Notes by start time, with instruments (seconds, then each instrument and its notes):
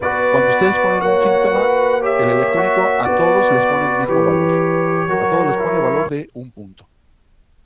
0.00 tuba B3, trombone F#4, horn B4, trumpet D5
1.00 tuba A#3, horn C#5, trumpet F#5
1.52 horn B4
2.01 trombone G4, horn C#5, trumpet E5
2.56 trombone F#4
3.04 tuba B3, horn B4, trumpet D5
4.07 tuba E3, trombone G4, trumpet C#5
5.07 tuba F#3, trombone F#4, horn A#4
5.58 trombone E4